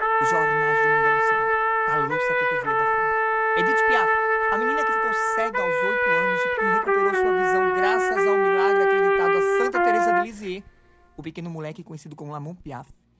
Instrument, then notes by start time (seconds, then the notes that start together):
trumpet
0.00 A4
2.10 B4
2.65 A4
5.53 B4
6.57 A4
6.86 G4
7.12 F#4
8.16 G4
9.74 F4